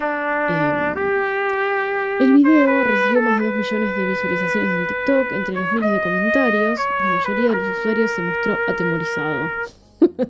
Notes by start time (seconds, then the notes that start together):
0.00 D4
0.95 G4
2.44 C5
2.67 B4
3.15 A4
3.39 B4
5.54 C#5
5.81 D#5
6.77 C#5
7.24 B4
7.52 A#4